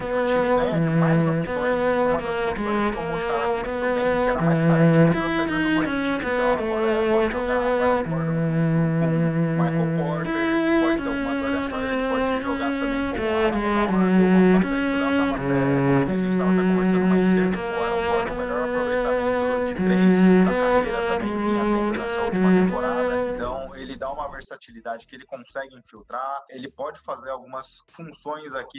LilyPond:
\new Staff \with { instrumentName = "cello" } { \time 4/4 \tempo 4 = 82 b4 e4 b4 ais8 gis8 | ais4 b4 e4 e'8 dis'8 | cis'8 b8 a4 b4 e4~ | e2 e'4 cis'4 |
c'4 cis'4 a8 gis8 fis4 | cis'4 cis4 fis2 | ais4 b2 fis4 | b8 ais8 gis4 ais8 fis8 b4 | }